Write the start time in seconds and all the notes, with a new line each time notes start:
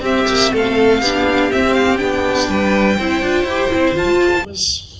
0.00 C4 G4 E5
0.27 A#3
0.52 A3 A4 F5
1.01 B3 D4 G4
1.51 C4 E5
1.73 F5
1.97 B3 D4 G5
2.48 G3 B4
2.97 C4 E4 C5
3.21 D4 F4
3.43 E4 G4
3.70 C4 E4
3.94 F4 A5